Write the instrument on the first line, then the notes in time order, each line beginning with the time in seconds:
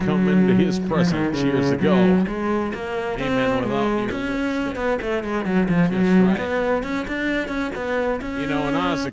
cello
0.00 F#3
0.93 F3
1.11 D#3
1.33 C#3
1.80 F#3
2.27 G#3
2.74 A#3
3.19 C4
3.63 G#3
4.11 C#4
4.75 B3
5.01 A3
5.23 G#3
5.45 F#3
5.69 F3
5.90 F#3
6.37 B3
6.83 C#4
7.07 D4
7.48 C#4
7.75 B3
8.21 C#4